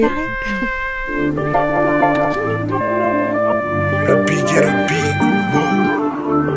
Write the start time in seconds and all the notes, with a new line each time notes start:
0.01 C5
1.35 D5
2.70 C5
3.33 D5
4.65 G5